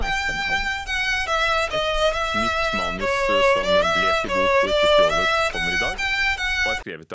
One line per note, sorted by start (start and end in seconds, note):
0.01 0.85 G5
0.85 1.26 F#5
1.26 1.69 E5
1.70 2.13 D#5
2.13 2.98 E5
3.00 3.63 C#5
3.63 3.82 D5
3.82 4.24 E5
4.28 4.67 C#5
4.67 5.09 D5
5.09 5.52 E5
5.52 5.95 F#5
5.98 6.37 G5
6.37 6.79 F#5